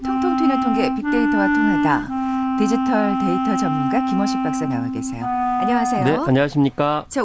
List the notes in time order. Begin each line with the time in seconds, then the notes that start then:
0.00 C4
1.01 D4
2.06 C4
5.18 B3